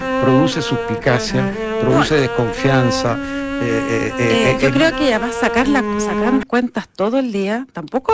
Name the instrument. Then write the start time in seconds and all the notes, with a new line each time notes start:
cello
0.00 C4
0.51 A#3
1.03 A3
1.29 G3
1.53 A3
2.07 A#3
2.56 C4
3.08 C#4
4.09 C4
4.63 C#4
4.90 C4
5.12 A#3
5.64 G#3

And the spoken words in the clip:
produce suspicacia, produce desconfianza. Eh, eh, eh, yo creo que además sacar, la, sacar cuentas todo el día tampoco